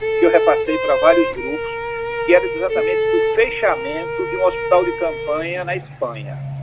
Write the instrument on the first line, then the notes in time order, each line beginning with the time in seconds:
violin
0.00 A4
0.65 C5
1.36 A#4
2.68 A4
3.39 A#4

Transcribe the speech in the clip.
que eu repassei para vários grupos, que era exatamente do fechamento de um hospital de campanha na Espanha.